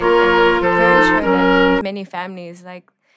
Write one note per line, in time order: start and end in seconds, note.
0.00 0.60 A#3
0.00 0.90 F4
0.00 0.61 A#4
0.00 0.60 C#5
0.60 1.21 F3
0.60 1.22 A4
0.60 1.22 C5
0.91 1.21 D#4
1.21 1.81 F#3
1.21 1.81 C#4
1.21 1.81 A#4